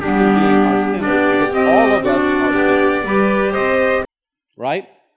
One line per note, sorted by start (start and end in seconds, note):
0.00 1.04 G3
0.00 0.98 B3
0.00 1.02 D4
0.00 1.01 G4
0.98 1.48 D4
0.98 1.51 D5
1.04 1.52 B3
1.04 2.03 G4
1.52 2.53 C4
1.52 2.03 C4
1.52 2.04 D#5
2.03 3.04 D4
2.03 2.52 F#4
2.03 3.53 D5
2.52 3.04 B3
2.52 3.03 G4
3.04 3.54 G3
3.04 4.05 G4
3.04 3.52 B4
3.52 4.05 C4
3.52 4.02 C5
3.52 4.04 D#5